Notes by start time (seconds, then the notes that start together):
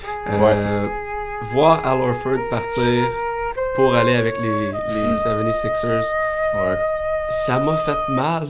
0.02 G#4
2.35 A#4
3.56 C5
4.14 C#5
4.72 D#5